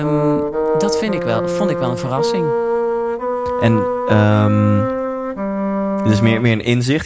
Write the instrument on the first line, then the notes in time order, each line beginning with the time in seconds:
bassoon
0.00 D3
0.51 D#3
1.05 F3
2.15 A#3
3.18 B3
4.28 C4
5.35 G3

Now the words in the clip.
Um, dat vind ik wel, vond ik wel een verrassing. En um, dus meer, meer een inzicht.